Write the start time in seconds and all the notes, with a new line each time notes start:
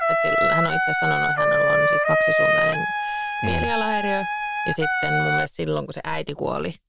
0.00 E5
0.68 F#5
1.36 D5
2.04 D#5
2.71 G#5
4.80 F#5